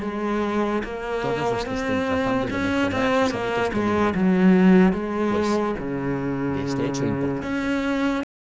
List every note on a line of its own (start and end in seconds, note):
0.00 0.82 G#3
0.83 1.65 A#3
1.65 2.47 C4
2.50 2.91 C#4
2.91 3.30 C4
3.30 3.71 A#3
3.72 4.14 G#3
4.14 4.92 F#3
4.92 5.75 G#3
5.78 7.42 C#3
7.42 8.23 C#4